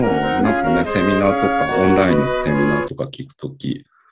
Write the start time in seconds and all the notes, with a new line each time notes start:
0.00 A#3 C#4 A#4 F#5
0.21 C4 D#4
0.41 C#4 F4 G#4 F5
0.62 F#4 A#4
0.82 G#3 G#4 C5 D#5
1.23 C#4 C#5 F5
1.66 A#3 F#4 F#5
2.06 B3 B4 D#5
2.45 F4 G#4 C#5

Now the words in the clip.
もうなんかね、セミナーとか、オンラインのセミナーとか聞くとき、